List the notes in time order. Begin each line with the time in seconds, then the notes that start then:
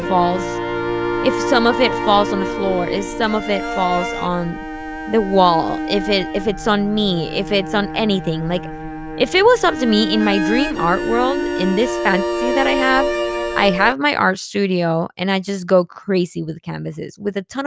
0.00 A#2 D4 F4 A#4
3.21 A#3 A#4 F5
4.28 D#4 G5
6.45 D#3
9.66 D#4
10.19 G#5
10.73 D4 F4 A#5
11.81 A#3 D5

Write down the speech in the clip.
falls, if some of it falls on the floor, if some of it falls on the wall, if it if it's on me, if it's on anything. Like if it was up to me in my dream art world, in this fantasy that I have, I have my art studio and I just go crazy with canvases with a ton